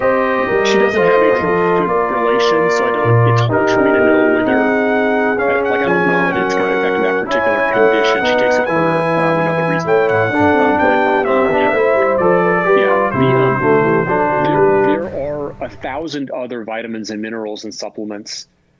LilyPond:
<<
  \new Staff \with { instrumentName = "trumpet" } { \time 4/4 \tempo 4 = 128 dis''1 | d''2.~ d''8 ais'8~ | ais'4. fis''2 f''8 | fis''8 gis''4 fis''2 gis''8~ |
gis''8 fis''2 gis''4.~ | gis''4 g''8 fis''4. g''4 | e''2 d''2 | c''2. b'4 | }
  \new Staff \with { instrumentName = "horn" } { \time 4/4 c''4 ais'4 c''4 a'4 | ais'2.~ ais'8 g'8~ | g'4. gis'2~ gis'8~ | gis'4. ais'2 cis''8~ |
cis''4. b'2~ b'8~ | b'4 cis''4 a'4 g'4~ | g'4 c''4. b'16 a'16 b'4 | g'4 fis'8 g'8 a'8 fis'8 g'4 | }
  \new Staff \with { instrumentName = "trombone" } { \time 4/4 g'2 f'2~ | f'2.~ f'8 dis'8~ | dis'2.~ dis'8 cis'8~ | cis'2.~ cis'8 e'8~ |
e'4. dis'4 e'4.~ | e'2 d'2 | c'8 d'8 e'4 a'4 g'8 f'8 | e'4 a4 d'2 | }
  \new Staff \with { instrumentName = "tuba" } { \time 4/4 c'4 g4 a4 f4 | ais2~ ais8 ais,4 dis'8 | d'8 dis'4 c'2 cis'8~ | cis'8 f4 fis2 cis'8~ |
cis'8 a4 b4 e4.~ | e4 a4 d'8 c'8 b4 | c'8 b8 a8 g8 f4 g4 | c4 d8 e8 fis8 d8 g4 | }
>>